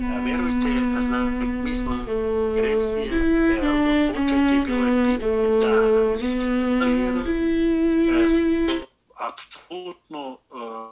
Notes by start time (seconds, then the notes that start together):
0.00 B3
2.07 A3
3.11 E4
3.61 D4
4.15 C#4
4.67 B3
5.21 A3
6.20 B3
7.25 E4